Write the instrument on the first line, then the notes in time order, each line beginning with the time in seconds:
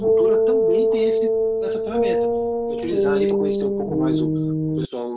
tuba
0.00 A3
1.91 A#3
2.90 G3
3.86 D#3